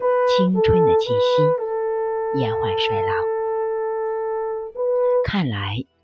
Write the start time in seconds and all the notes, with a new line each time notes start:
0.00 B4
0.54 A4
1.06 B4
1.58 A4
4.75 B4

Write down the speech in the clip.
青春的气息，延缓衰老。看来，